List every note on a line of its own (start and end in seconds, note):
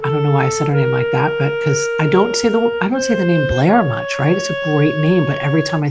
0.00 0.71 A4
0.71 2.91 A#4
2.91 3.65 C5
3.66 5.82 C#5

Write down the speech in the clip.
I don't know why I said her name like that, but because I don't say the I don't say the name Blair much, right? It's a great name, but every time I